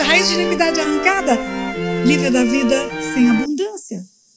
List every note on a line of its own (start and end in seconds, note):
0.00 0.58 G3
0.00 0.29 G4
0.00 0.29 A#4
0.00 0.60 D5
0.29 0.58 F4
0.29 0.60 A4
0.58 0.88 C4
0.58 0.83 E4
0.58 1.16 G4
0.58 1.15 E5
0.83 1.17 A#3
0.83 1.12 D4
1.15 1.45 A3
1.15 1.74 C4
1.15 1.44 C5
1.15 2.30 F5
1.45 1.74 G3
1.45 1.73 A#4
1.73 2.30 F3
1.73 2.89 F4
1.73 2.30 A4
2.30 2.88 A#3
2.30 3.46 A#4
2.30 2.89 D5
2.89 3.46 D#3
2.89 3.19 D#4
2.89 3.46 G5
3.20 3.46 D4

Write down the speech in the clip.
A raiz de iniquidade arrancada livra da vida sem abundância.